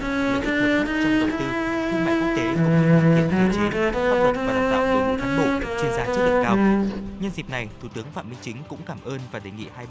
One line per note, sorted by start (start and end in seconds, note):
0.00 0.42 C#4
0.44 0.86 D4
0.86 1.28 D#4
1.30 2.55 E4
2.55 3.29 E3
3.31 3.50 F#3
3.50 3.71 G#3
3.72 3.93 A3
3.93 4.34 B3
4.34 5.19 C4
5.19 5.61 C#4
5.62 6.04 A#3
6.04 6.46 B3
6.46 6.89 G3